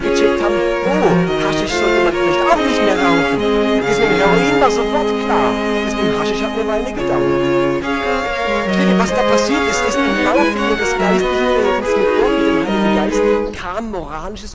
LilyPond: <<
  \new Staff \with { instrumentName = "violin" } { \time 4/4 \tempo 4 = 142 cis''2. dis''4 | f''4 cis''4 dis''4 f''4 | dis''4 f''2 dis''4~ | dis''1~ |
dis''8 cis''2 f''4.~ | f''8 dis''2 f''4 fis''8~ | fis''8 gis''8 fis''4 e''8 dis''4 cis''8 | b'4 cis''4 dis''4 b'4 | }
  \new Staff \with { instrumentName = "violin" } { \time 4/4 gis'4 ais'2. | c''4 ais'4 gis'2~ | gis'1~ | gis'1~ |
gis'2~ gis'8 cis''4.~ | cis''4. c''4 cis''4.~ | cis''8 b'8 cis''8 ais'4 b'4 ais'8 | gis'2 ais'4 gis'4 | }
  \new Staff \with { instrumentName = "viola" } { \time 4/4 f'2 fis'2 | f'2 dis'4 cis'4 | c'4 cis'2 c'4~ | c'1~ |
c'8 f'2 gis'4 ais'8~ | ais'4. gis'2 cis'8 | dis'8 e'8 cis'8 fis'2~ fis'8 | gis'8 fis'8 e'4 dis'2 | }
  \new Staff \with { instrumentName = "cello" } { \time 4/4 cis'4 ais4 fis8 f8 dis4 | a4 ais4 c'4 cis'4 | gis4 cis8 dis8 f8 cis8 gis4~ | gis1~ |
gis8 cis2 cis'8 c'8 ais8 | gis8 fis4 gis4 cis'8 b8 ais8 | b8 gis4 ais8 fis8 b4. | e'8 dis'8 cis'4 g4 gis4 | }
>>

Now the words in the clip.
gecheckt haben, oh, Haschisch sollte man vielleicht auch nicht mehr rauchen. Das mit dem Heroin war sofort klar. Das mit dem Haschisch hat eine Weile gedauert. Versteht ihr, was da passiert ist, ist im Laufe ihres geistlichen Lebens mit Gott, mit dem Heiligen Geist, kam moralisches